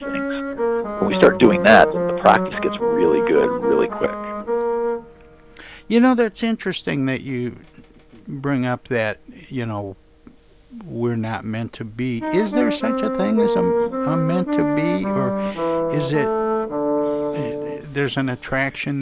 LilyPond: \new Staff \with { instrumentName = "bassoon" } { \time 4/4 \tempo 4 = 108 cis'4 ais8 gis8 fis8 f8 dis8 f8 | fis8 gis8 ais4 b8 ais8 gis4 | ais4 dis2.~ | dis1~ |
dis1~ | dis2 dis'8 d'8 c'4 | ais4 c'4 d'4 g4 | e4 a4 d2 | }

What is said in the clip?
things? When we start doing that, then the practice gets really good really quick. You know, that's interesting that you bring up that, you know, we're not meant to be. Is there such a thing as a, a meant to be, or is it there's an attraction